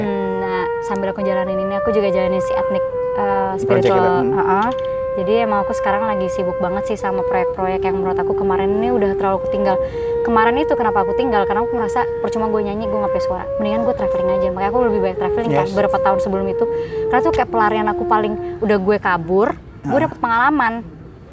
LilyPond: \new Staff \with { instrumentName = "horn" } { \time 4/4 \tempo 4 = 103 ais'2 c''8 d''4 c''8~ | c''4 b'4 g'2 | c''1 | b'4 g'2. |
c''4 ais'2.~ | ais'2 c''4 cis''4 | c''4 ais'4 gis'8 ais'8 c''4 | ais'4 a'4 f'2 | }